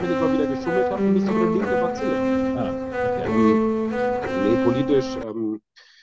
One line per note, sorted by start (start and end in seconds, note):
0.00 0.65 C4
0.65 0.95 B3
0.95 1.28 G3
1.29 1.62 A3
1.65 1.96 B3
1.96 2.92 C4
2.92 3.25 B3
3.27 3.91 A3
3.91 4.24 B3
4.25 5.22 C4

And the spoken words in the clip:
wenn ich mal wieder geschummelt habe, du bist aber eine linke Bazille. Ah, okay. Ähm, nee, politisch ähm,